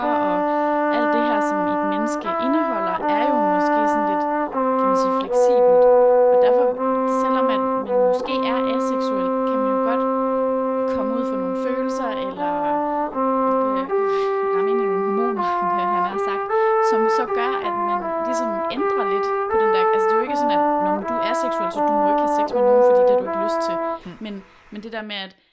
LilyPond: \new Staff \with { instrumentName = "trombone" } { \time 4/4 \tempo 4 = 80 d'2. e'4 | d'2 c'4 b4~ | b4 c'4. b8 c'4~ | c'1~ |
c'8 d'4 c'4 g'4.~ | g'8 f'4 g'8 a'4 g'8 f'8 | e'4 g'4 a'4 d'4 | e'4 d'4 b4 e'4 | }